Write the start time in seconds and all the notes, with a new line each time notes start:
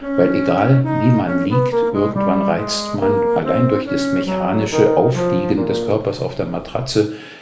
0.00 C#4
0.83 D#4
1.25 C#4
1.49 B3
1.70 A#3
1.93 G#3
2.14 G3
2.55 G#3
2.99 A#3
3.44 C4
3.84 C#4
4.26 F#3
4.71 D#3
5.14 F3
5.54 A#2